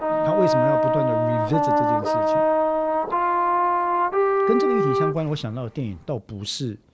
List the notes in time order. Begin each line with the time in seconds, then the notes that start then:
0.00 D#4
1.51 D4
2.04 D#4
3.11 F4
4.12 G4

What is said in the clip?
他为什么要不断的 revisit 这件事情？跟这个议题相关，我想到的电影倒不是